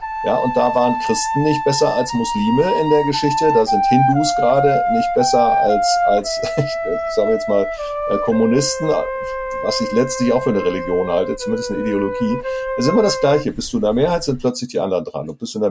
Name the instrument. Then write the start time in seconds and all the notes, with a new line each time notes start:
flute
0.00 A5
2.07 A#5
3.12 A5
3.66 G5
4.13 F5
5.17 G5
5.68 F5
6.23 E5
7.77 D5
8.30 C5
11.39 B4
12.43 C5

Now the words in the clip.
Ja, und da waren Christen nicht besser als Muslime in der Geschichte. Da sind Hindus gerade nicht besser als, als ich, ich sage jetzt mal, äh, Kommunisten, was ich letztlich auch für eine Religion halte, zumindest eine Ideologie. Es ist immer das Gleiche. Bist du in der Mehrheit, sind plötzlich die anderen dran und bist du in der